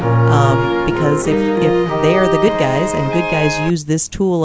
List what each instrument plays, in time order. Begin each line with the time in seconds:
0.00 double bass A#2, trombone C#4, viola F4, oboe A#4
0.62 double bass A#3
0.92 double bass G#3, trombone C4
1.25 double bass G3, trombone A#3, viola D#4, oboe D#5
1.56 double bass F3, viola F4
1.87 double bass D#3, trombone D#4, viola G4
2.45 double bass G#3, viola C5
3.10 oboe G#5